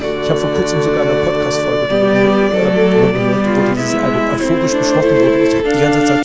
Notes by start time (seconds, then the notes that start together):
0.00 D3 A3 F#4 D5
1.88 G3 B3 G4
2.51 F#3 A3 A4
3.13 G3 B3 G4
3.45 F4
3.76 G#3 E4 E5
4.38 A3 C4 C5
4.71 D4
4.99 E4 A4
5.64 D4 F5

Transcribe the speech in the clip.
Ich habe vor kurzem sogar eine Podcast-Folge drüber, äh, drüber gehört, wo dieses Album euphorisch besprochen wurde. Ich habe die ganze Zeit